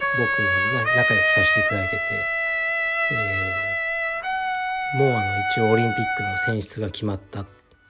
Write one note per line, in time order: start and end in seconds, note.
0.00 0.85 C#5
0.85 1.69 D#5
1.69 4.22 E5
4.23 6.55 F#5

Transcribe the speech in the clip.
僕も仲良くさせていただいてて、えー、もうあの一応オリンピックの選出が決まったっ